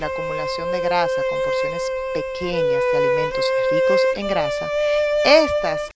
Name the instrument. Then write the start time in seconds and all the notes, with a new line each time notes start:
violin
0.00 C5
2.52 B4
3.31 C5
4.21 D5